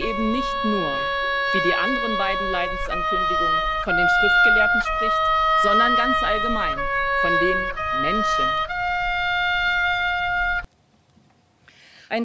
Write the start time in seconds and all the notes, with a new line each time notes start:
0.00 C#5
2.89 D#5
3.87 F5
4.84 D#5
6.76 C#5
7.76 D#5
8.68 F5